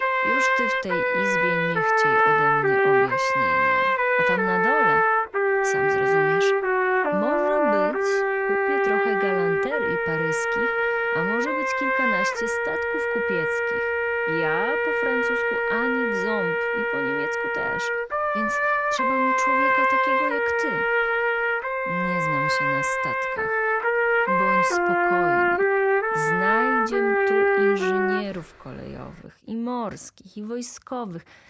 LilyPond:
\new Staff \with { instrumentName = "trumpet" } { \time 4/4 \tempo 4 = 68 c''4 b'4 a'4 g'8 c''8~ | c''8 b'8 a'4 g'4. fis'8 | d'4 g'2 ais'4~ | ais'4 c''4 ais'2~ |
ais'1~ | ais'8 d''4 c''4. ais'4~ | ais'8 c''2 a'8 ais'8 c''8 | f'4 g'8 a'4 g'4 fis'8 | }